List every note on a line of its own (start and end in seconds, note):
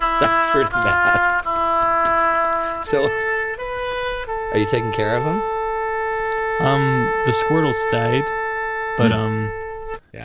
0.00 0.70 E4
0.70 1.42 F4
1.44 2.86 E4
2.86 3.57 A4
3.57 4.27 B4
4.27 9.98 A4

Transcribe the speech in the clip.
That's pretty bad. So, are you taking care of him? Um, the Squirtle's died, but um, Yeah.